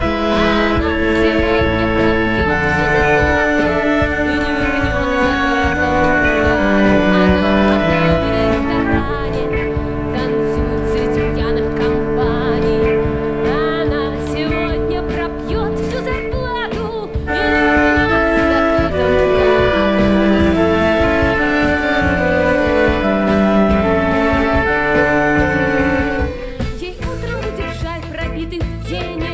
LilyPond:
<<
  \new Staff \with { instrumentName = "clarinet" } { \time 4/4 \tempo 4 = 73 e''4 cis''2 fis''4~ | fis''8 e''8 fis''2.~ | fis''4 e''4. d''4.~ | d''1~ |
d''1~ | d''4 fis''4 e''4 d''4~ | d''4 e''4 fis''2 | e''2 fis''2 | }
  \new Staff \with { instrumentName = "oboe" } { \time 4/4 b'4 a'2.~ | a'2 cis''4 fis'4 | b'2~ b'8 a'16 g'16 fis'4~ | fis'1~ |
fis'1~ | fis'4 a'2 b'4~ | b'4 a'2 b'4~ | b'4 a'2. | }
  \new Staff \with { instrumentName = "viola" } { \time 4/4 e'2. d'4~ | d'2 cis'4 d'4~ | d'2 cis'4 a4~ | a1~ |
a1~ | a4 d'4 e'4 fis'4 | e'2 d'2~ | d'4 cis'4 d'4 cis'4 | }
  \new Staff \with { instrumentName = "cello" } { \time 4/4 gis4 a4 a,4 d4 | d'4. cis'8 b8 ais8 b8 a8 | g8 fis8 g8 e8 a8 a,8 d4~ | d1~ |
d1~ | d4 d'4 cis'4 b8 a8 | g4 a8 cis'8 d'8 cis'8 b8 a8 | g4 a4 d2 | }
>>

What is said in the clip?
Она сегодня пропьет всю зарплату и не вернется к этому гаду. Она одна в ресторане танцует среди пьяных компаний. Она сегодня пропьет всю зарплату и не вернется к этому гаду.